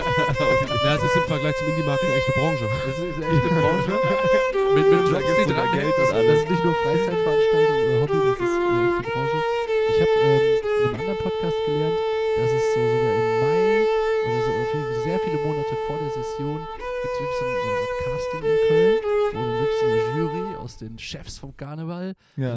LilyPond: \new Staff \with { instrumentName = "violin" } { \time 4/4 \tempo 4 = 93 b'8 c''8 d''8 b'8 c''2~ | c''4 b'4 c''4 g'4 | c''8 ais'8 c''8 a'8 ais'4 a'4~ | a'8 g'8 f'4 ais'4 a'4~ |
a'8 gis'8 a'2.~ | a'1~ | a'2 b'2~ | b'8 a'4 gis'8 a'2 | }